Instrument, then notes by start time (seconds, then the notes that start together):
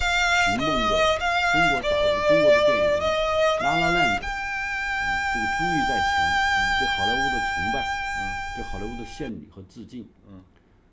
violin
0.00 F5
0.59 D#5
1.20 F5
1.82 D5
3.00 D#5
3.60 F5
4.21 G5